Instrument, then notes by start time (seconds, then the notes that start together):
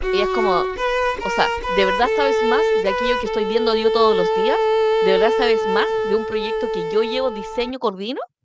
violin
0.02 F#4
0.76 B4
1.20 A#4
1.62 B4
2.04 A4
2.85 B4
3.24 A4